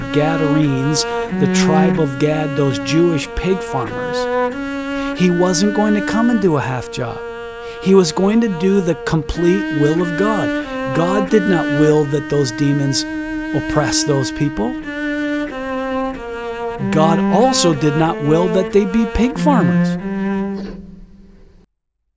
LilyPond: \new Staff \with { instrumentName = "cello" } { \time 4/4 \tempo 4 = 93 cis'4 ais4 fis4 cis'4~ | cis'4 ais4 b4 cis'4 | d'2 ais2~ | ais2~ ais8 dis'4 d'8~ |
d'8 c'4 d'4 dis'4.~ | dis'2. d'4 | c'4 ais4 g4 c'8 ais8 | a4 ais4 f4 g4 | }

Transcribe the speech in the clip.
Gadarenes, the tribe of Gad, those Jewish pig farmers, he wasn't going to come and do a half job. He was going to do the complete will of God. God did not will that those demons oppress those people. God also did not will that they be pig farmers.